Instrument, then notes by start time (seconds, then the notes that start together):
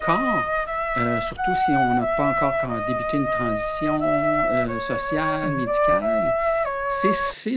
flute
0.00 D#5
0.66 E5
1.36 F#5
2.00 E5
2.67 D#5
3.99 E5
4.67 C#5
5.66 D5
6.00 E5
6.65 C#5